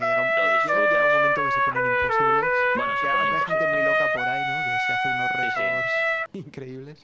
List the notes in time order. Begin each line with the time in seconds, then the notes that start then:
0.00 E5
0.68 D5
1.36 C#5
1.74 B4
2.09 A4
2.42 B4
2.77 C#5
3.49 D#5
4.17 F#5
5.55 E5